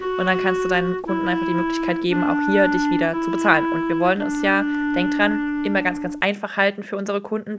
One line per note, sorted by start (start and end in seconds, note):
0.00 1.03 F#4
1.04 2.07 E4
2.07 3.10 D4
3.10 4.13 E4
4.17 6.21 D4